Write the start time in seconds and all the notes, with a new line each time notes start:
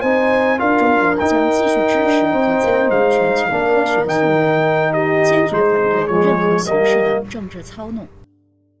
0.00 C4 D#4 C5 G#5
0.57 D4 F4 A#4 F5
1.19 D#4 G5
2.04 D4
2.31 C4 C5
2.64 A#3
2.90 G#3 F5
3.48 A#3 D4 A#4
4.06 D#3 D#4 G5
4.92 G4 D#5
5.51 G#3 G#4 C5
6.07 F3 G#3 C#5
6.63 G3 A#3 G4 D#5